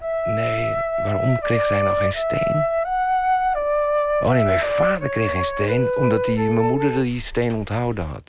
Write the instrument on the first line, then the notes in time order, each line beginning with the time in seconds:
flute
0.00 E5
1.41 D5
2.14 E5
2.84 F#5
3.54 D5
4.26 E5
4.62 D5
5.00 C#5
5.67 B4
6.35 A4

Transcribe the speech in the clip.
Nee, waarom kreeg zij nou geen steen? Oh nee, mijn vader kreeg geen steen... omdat die, mijn moeder die steen onthouden had.